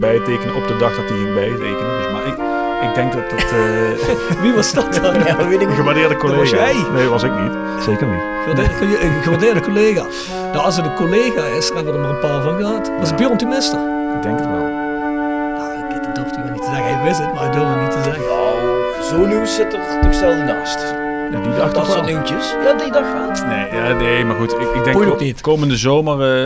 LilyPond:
<<
  \new Staff \with { instrumentName = "flute" } { \time 4/4 \tempo 4 = 76 d''2 dis''4 f''4 | c''4 cis''4 ais'4 c''4 | cis''4 dis''8 cis''8 c''4 cis''4~ | cis''4 fis''4 cis''4 d''4 |
e''4 fis''2.~ | fis''4 g''4 fis''8 e''8 d''4 | e''4 fis''2 d''4 | dis''2. d''4 | }
  \new Staff \with { instrumentName = "oboe" } { \time 4/4 b'2 c''4 ais'4 | a'4 ais'8 gis'8 g'4 a'4 | ais'2 gis'2~ | gis'4 cis''2 b'4 |
a'1~ | a'4 b'4 cis''4 b'4~ | b'8 a'2~ a'8 ais'8 a'8 | g'4 f'8 g'8 a'4 ais'4 | }
  \new Staff \with { instrumentName = "clarinet" } { \time 4/4 g'2. f'4~ | f'2 dis'2 | f'4 dis'2 f'4~ | f'4 fis'2. |
e'4 d'2.~ | d'2 cis'4 fis'4 | e'4 d'2. | dis'8 d'8 c'4 f'2 | }
  \new Staff \with { instrumentName = "bassoon" } { \time 4/4 g2 c'4 d'8 dis'8 | f'4 ais8 c'8 cis'4 c'4 | ais8 gis8 g4 gis4 cis4~ | cis4 fis8 gis8 ais4 b4 |
cis'4 d'4 d4 d'4 | cis'4 b4 ais4 b4 | cis'4 d'4 d4 g4 | c'8 ais8 a8 g8 f4 ais4 | }
>>